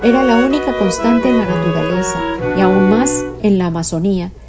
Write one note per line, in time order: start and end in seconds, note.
0.00 0.50 A#3
0.00 0.97 F#4
0.00 0.50 C#5
0.00 0.48 F#5
0.49 0.73 B3
0.49 1.92 B4
0.49 0.96 D#5
0.74 0.98 A#3
0.97 1.19 G#3
0.97 1.19 E4
0.97 1.20 E5
1.19 1.43 F#3
1.19 1.43 F#4
1.19 1.45 D#5
1.44 1.91 E3
1.44 1.94 G#4
1.44 2.38 C#5
1.92 2.40 F#3
1.92 2.15 F#4
1.92 2.39 A#4
2.15 2.39 E4
2.38 3.35 B2
2.38 3.35 D4
2.38 3.38 F#4
2.38 3.34 B4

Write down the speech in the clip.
era la única constante en la naturaleza, y aún más en la Amazonía,